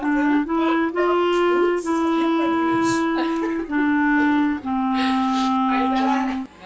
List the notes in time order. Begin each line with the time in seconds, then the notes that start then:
0.00 D4
0.45 E4
0.92 F4
1.82 E4
3.67 D4
4.62 C4